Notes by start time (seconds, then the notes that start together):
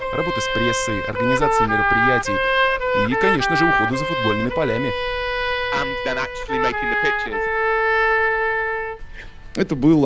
0.00 C5
1.14 B4
1.40 A4
1.68 G4
2.25 C5
2.79 B4
3.10 A4
3.38 G4
3.92 C5
4.49 B4
6.48 A4
6.72 G#4
7.31 A4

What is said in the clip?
работы с прессой, организации мероприятий и, конечно же, уходу за футбольными полями. Это был